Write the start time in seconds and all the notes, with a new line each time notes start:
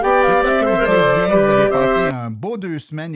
0.00 B3 G4 D5 G5
0.22 F5
0.44 C4 E5
0.65 A4 C5
0.77 A#4
0.86 F3 A4 D5
1.27 G3 G4 B4
1.70 C4 C5 E5